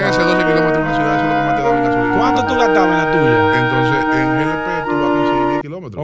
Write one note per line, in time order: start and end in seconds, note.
0.00 0.42 B3
0.00 1.64 D#4
0.00 0.80 F#4
0.00 0.84 D#5
0.44 0.81 A#3
0.81 1.61 G#3
0.81 1.62 B4
0.81 2.04 F5
1.62 2.42 A#3
1.62 2.42 D4
1.62 5.61 A#4
2.07 2.45 F#5
2.42 4.03 D#3
2.42 4.82 D#4
2.42 4.43 G5
4.06 4.86 D#4
4.43 4.83 G#5
4.83 5.61 D4
4.83 5.61 F4
4.83 5.61 A#5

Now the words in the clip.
13, 12 kilómetros en una ciudad, eso es lo que más te daba en gasolina. ¿Cuánto tú gastabas en la tuya? Entonces, en GLP tú vas a conseguir 10 kilómetros.